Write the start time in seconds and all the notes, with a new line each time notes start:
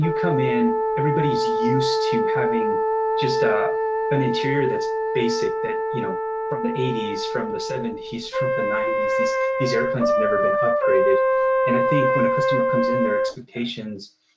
0.02 A4
8.31 C5
10.00 D5
10.81 C5